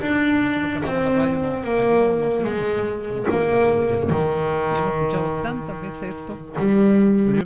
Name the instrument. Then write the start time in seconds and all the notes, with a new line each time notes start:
double bass
0.00 D4
0.86 C4
1.63 A#3
2.44 G#3
3.30 A#3
4.09 D#3
6.58 G3